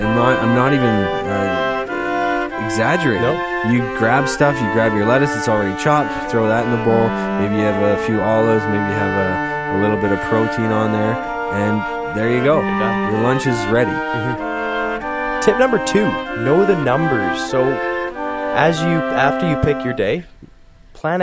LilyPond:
<<
  \new Staff \with { instrumentName = "clarinet" } { \time 4/4 \tempo 4 = 96 c''4 d''4 e''4 f''4 | g''4 a''4 g''4 a''4 | fis''2. e''4~ | e''4 fis''2. |
f''1 | ais''4 a''4 g''4 f''4 | g''2 f''4 g''4 | c''4 d''4 e''2 | }
  \new Staff \with { instrumentName = "oboe" } { \time 4/4 g'2 c''4 b'4 | c''2~ c''8 ais'8 a'4~ | a'2 b'2 | a'1~ |
a'2 ais'4. c''8 | d''4 dis''8 f''8 ais'4 c''4 | d''4 c''4. ais'8 g'4 | a'4 g'2. | }
  \new Staff \with { instrumentName = "saxophone" } { \time 4/4 e'4 g'2 f'4 | e'4 f'4 g'4 e'4 | d'1 | cis'4 d'2.~ |
d'1 | g'4. f'8 dis'2 | d'4 dis'4 f'4 c'4 | f'4 d'4 c'2 | }
  \new Staff \with { instrumentName = "cello" } { \time 4/4 c'4 b4 c'4 d'4 | e'4 f'4 c'4 cis'4 | d'4. cis'8 b8 a8 g4 | a4 d2. |
d'4 c'4 ais4. a8 | g4 c'8 d'8 dis'4 a4 | b4 c'4 d'4 e'4 | f'4 b4 c'2 | }
>>